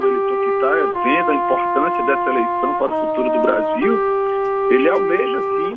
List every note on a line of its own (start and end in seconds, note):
0.00 0.94 G4
0.94 2.84 F4
2.89 3.81 D#4
3.81 5.71 G4